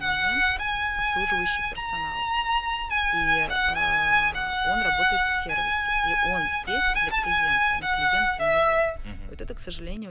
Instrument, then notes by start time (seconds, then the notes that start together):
violin
0.00 F#5
0.58 G#5
1.75 A#5
2.89 G#5
3.49 F#5
3.74 G#5
4.34 F#5
5.48 G#5
6.67 F#5
6.95 G#5
7.10 A5
7.23 G#5
7.81 F#5
8.38 E5